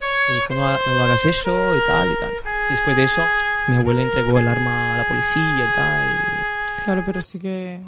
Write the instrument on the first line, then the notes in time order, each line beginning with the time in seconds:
oboe
0.00 C#5
0.49 C5
1.44 A#4
2.44 G#4
3.85 A#4
4.33 G#4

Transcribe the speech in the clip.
y dijo, no, no lo hagas eso y tal y tal. Y después de eso, mi abuelo entregó el arma a la policía y tal. Y... Claro, pero sí que...